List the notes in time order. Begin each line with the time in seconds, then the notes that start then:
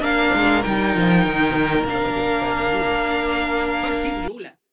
0.00 A#3 D4 A#4 F5
0.34 G#3
0.62 G3 D#4 G5
0.95 F3
1.25 D#3
1.85 A#3 D4 F5